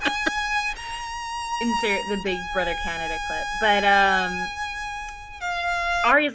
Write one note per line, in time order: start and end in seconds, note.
0.00 0.74 G#5
0.76 2.24 A#5
2.25 5.40 G#5
5.40 6.13 F5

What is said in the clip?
Insert the Big Brother Canada clip. But um Aria's